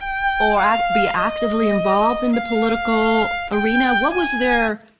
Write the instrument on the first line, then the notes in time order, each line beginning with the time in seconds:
violin
0.00 G5
0.57 F5
1.16 D#5
2.33 F5
3.51 G5
4.10 G#5